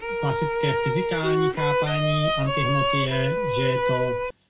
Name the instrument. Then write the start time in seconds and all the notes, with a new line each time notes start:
violin
0.00 A#4
1.22 F#4
1.55 B4
1.86 D#5
2.46 C#5
3.09 B4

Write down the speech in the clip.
klasické fyzikální chápání antihmoty je, že je to,